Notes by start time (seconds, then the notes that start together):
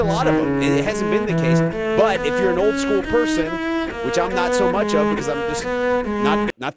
0.02 E3
0.21 D#3
0.42 C#3
0.88 G#3
1.28 E3
1.71 A3
2.16 B3
2.59 C#4
3.04 D#4
3.46 E4
3.91 A#3
4.31 B3
4.74 G#3
5.19 A#3
5.62 B3
6.05 G#3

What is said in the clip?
a lot of them it hasn't been the case. But if you're an old school person which i'm not so much of because i'm just not not